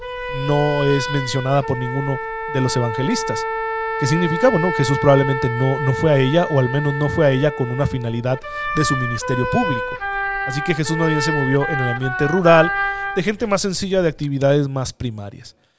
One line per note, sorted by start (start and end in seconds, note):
0.00 1.60 B4
1.61 8.41 A4
8.42 9.20 D5
9.20 9.99 B4
9.99 10.79 G4
10.84 11.59 A4
11.59 11.99 G4
12.01 12.41 F#4
12.44 13.24 G4